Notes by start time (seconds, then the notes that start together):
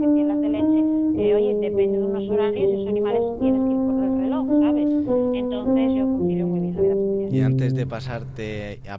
0.00 D4
0.58 D#4
1.16 G#3
1.72 G3
2.27 G#3
2.58 G3
2.86 G#3
3.10 A#3
3.40 C4
4.48 D4
5.07 B3
5.65 C4
6.18 F3
6.77 G3
7.30 C3